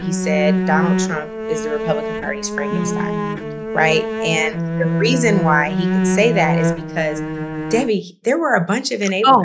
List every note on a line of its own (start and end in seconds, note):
0.00 1.09 F#3
1.09 2.22 A3
2.23 3.37 G#3
3.39 4.52 A3
4.52 5.66 E3
5.66 6.20 F#3
6.20 6.77 E3
6.77 7.88 D#3